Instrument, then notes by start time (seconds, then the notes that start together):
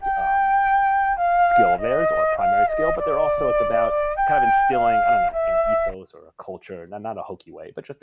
flute
0.00 G5
1.17 F5
1.77 D#5
2.37 F5
2.67 D#5
2.98 D5
4.16 G5
4.71 F5
5.32 E5